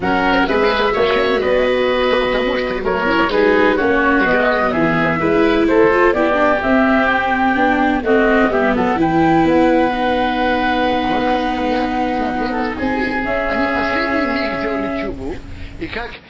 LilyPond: <<
  \new Staff \with { instrumentName = "flute" } { \time 4/4 \tempo 4 = 127 fis''4 e''2 dis''4~ | dis''2 cis''4 b'4 | cis''4 dis''4 e''2 | c''4 d''4 e''4 g''4~ |
g''4 dis''4 e''8 fis''8 g''4 | fis''1~ | fis''2. gis''4 | e''1 | }
  \new Staff \with { instrumentName = "oboe" } { \time 4/4 ais'4 b'4 cis''4 b'4~ | b'2 ais'4 gis'4 | fis'2 gis'4 b'4 | a'4 g'2.~ |
g'4 fis'4 g'8 a'8 b'4~ | b'1~ | b'2~ b'8 a'8 gis'4~ | gis'1 | }
  \new Staff \with { instrumentName = "viola" } { \time 4/4 cis'4 gis'4 fis'2~ | fis'2~ fis'8 e'8 dis'4 | cis'4 b2 e'4~ | e'8 f'8 e'8 d'8 c'2 |
d'4 c'4 b4 e'4~ | e'4 dis'2.~ | dis'1 | cis'1 | }
  \new Staff \with { instrumentName = "tuba" } { \time 4/4 fis4 gis4 ais4 b4~ | b2 fis4 gis4 | ais4 b4 e4 gis4 | a4 b4 c'2 |
b4 a4 g8 fis8 e4 | b1~ | b2. c'4 | cis'1 | }
>>